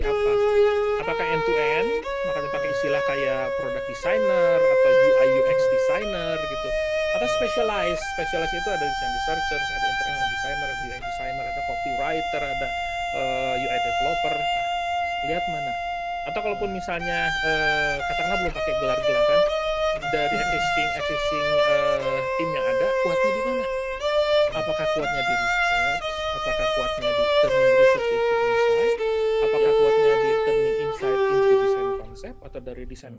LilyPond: \new Staff \with { instrumentName = "violin" } { \time 4/4 \tempo 4 = 60 gis'4 ais'4 cis''2 | c''2 dis''2 | g''2. f''4~ | f''1~ |
f''4 g''4 f''8 dis''8 d''8 dis''8 | f''4 d''4 c''2 | d''8 dis''8 f''4 dis''4 d''8 c''8 | ais'4 a'2 g'4 | }